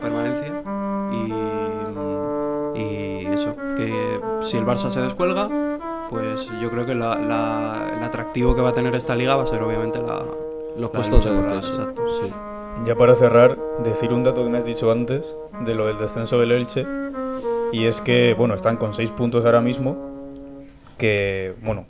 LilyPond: \new Staff \with { instrumentName = "bassoon" } { \time 4/4 \tempo 4 = 93 d'4 g4 a4 d4~ | d4 d'8 cis'8 b8 a8 g4 | c'8 d'8 e'8 c'8 f'4 d'4 | dis'4 ais4 dis2~ |
dis4 dis'8 d'8 c'8 ais8 gis4 | ais4 dis2. | gis2 cis'8 c'8 ais8 gis8 | fis4 gis4 cis2 | }